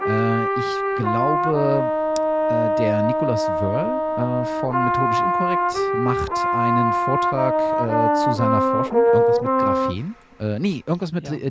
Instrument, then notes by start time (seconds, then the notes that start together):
trombone
0.00 G4
1.03 F4
1.54 D#4
4.72 F4
5.74 G4
6.30 F4
7.35 D#4
7.87 D4
8.36 C4
8.92 A#3
9.42 C4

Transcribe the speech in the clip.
ich glaube, äh, der Nicolas Wörl äh, von Methodisch Inkorrekt macht einen Vortrag äh, zu seiner Forschung, irgendwas mit Graphen. Äh, nee, irgendwas mit ja.